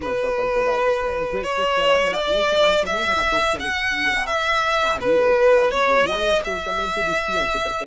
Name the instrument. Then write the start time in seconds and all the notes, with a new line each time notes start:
violin
0.01 B4
1.43 C#5
2.13 D5
2.86 E5
3.59 F#5
4.26 E5
5.00 B4
5.71 C#5
6.06 D#5
6.44 E5